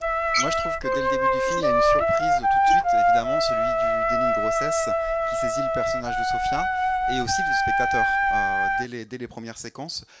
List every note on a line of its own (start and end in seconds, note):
0.00 0.81 E5
0.83 1.62 C5
1.62 2.00 D5
2.00 2.19 E5
2.19 2.39 F5
2.42 2.82 G5
2.83 3.22 F5
3.22 6.03 E5
6.03 7.24 F#5
7.26 8.85 G5